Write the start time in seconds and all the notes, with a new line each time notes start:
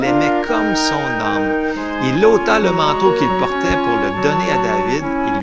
0.00 D4 F4 A#4 F5
0.46 D#4 G5
1.31 D#3
1.74 G#3 C5 G#5
2.19 C#3 F4 C#5
2.42 C#4
2.61 F#3 F#4 A#5
2.81 G#3
3.02 A#3
3.27 F#3
3.48 C#4 G#5
3.70 F4
4.11 F#3 F#4 A5
4.99 C#4 E4 G#5